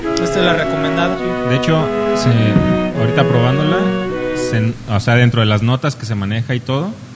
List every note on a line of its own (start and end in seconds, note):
0.00 0.32 C#4
0.00 0.29 E4
0.00 0.60 G#4
0.00 1.18 E5
0.32 0.60 B3
0.32 0.63 D#4
0.60 1.17 A#3
0.60 1.18 C#4
0.60 1.76 F#4
1.17 1.75 B3
1.17 3.49 B3
1.17 1.76 D#5
1.76 2.33 G#3
1.76 2.35 G#4
1.76 2.34 E5
2.33 2.91 F#3
2.33 2.93 D#4
2.33 2.92 D#5
2.91 3.49 E3
2.91 3.49 G#4
2.91 4.09 C#5
3.49 4.09 F#3
3.49 4.07 A#3
3.49 4.65 F#4
4.08 4.69 B2
4.08 4.67 D#4
4.08 4.68 B4